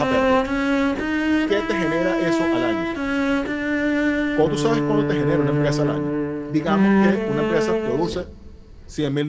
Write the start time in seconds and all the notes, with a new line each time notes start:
0.00 C4
0.46 C#4
0.99 D#4
1.48 E4
2.95 C#4
3.46 D4
4.44 D3
6.66 G3
7.13 A3